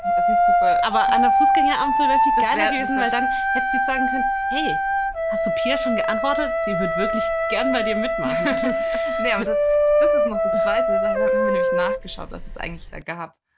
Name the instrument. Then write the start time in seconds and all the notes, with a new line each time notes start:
flute
0.00 F5
0.89 G5
1.72 A5
2.57 G5
5.14 E5
9.44 D5
10.30 E5
11.14 C5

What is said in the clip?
was ich super... Aber an der Fußgängerampel wäre viel Das geiler wär- das gewesen, weil dann hättest du sagen können, hey, hast du Pia schon geantwortet? Sie wird wirklich gern bei dir mitmachen. Nee, aber das, das ist noch das Zweite. Da haben wir nämlich nachgeschaut, was es eigentlich da gab.